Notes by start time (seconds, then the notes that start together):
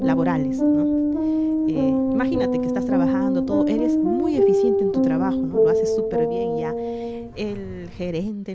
0.00 C4
0.58 D4
1.14 D#4
1.74 C4
2.33 B3
2.88 C4
3.50 D4
3.77 D#4
4.05 F4
4.36 G4
4.94 C4
5.53 A3
6.12 A#3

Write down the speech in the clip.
laborales, ¿no? Eh, imagínate que estás trabajando todo, eres muy eficiente en tu trabajo, ¿no? Lo haces súper bien ya. El gerente,